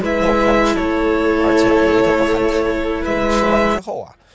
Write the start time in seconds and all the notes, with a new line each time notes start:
0.00 G#3 E4 B4 E5
0.74 A3 A4 C#5
3.01 G#3 B4 E5